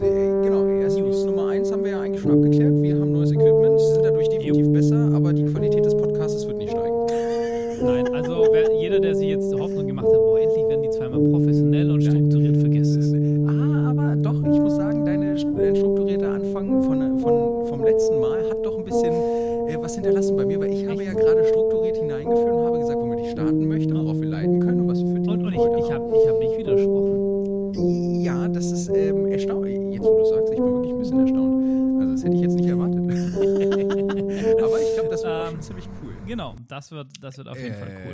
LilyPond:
\new Staff \with { instrumentName = "tuba" } { \time 4/4 \tempo 4 = 54 g2 d4 a4 | d4 gis4 ais4 b8 a8 | g4 a4 d2~ | d4 d'4 g4 c'8 ais8 |
a4 ais4 g4 a4 | ais4 dis4 f4 ais8 a8 | g4 f4 g4 a8 b8 | c'4 f4 g4 a4 | }